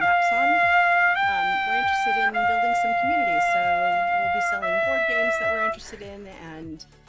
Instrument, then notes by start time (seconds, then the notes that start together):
trumpet
0.00 F5
1.15 G5
2.33 F5
4.61 E5